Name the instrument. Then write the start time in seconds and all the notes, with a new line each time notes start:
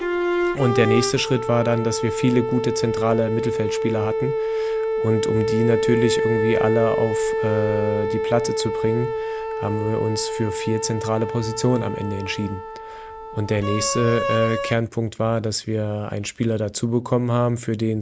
violin
0.00 F4
0.57 G4
1.15 A4
13.62 C#5